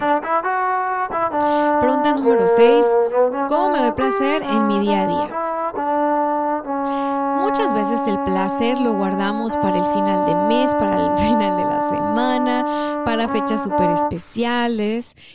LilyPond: \new Staff \with { instrumentName = "trombone" } { \time 4/4 \tempo 4 = 136 d'8 e'8 fis'4. e'8 d'4~ | d'4 ais2 b8 cis'8 | d'4 g'4 cis'4 d'4 | e'4 d'2 cis'4~ |
cis'1~ | cis'4. d'2~ d'8~ | d'1~ | d'2 cis'4 d'4 | }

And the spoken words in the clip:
Pregunta número 6. ¿Cómo me doy placer en mi día a día? Muchas veces el placer lo guardamos para el final de mes, para el final de la semana, para fechas súper especiales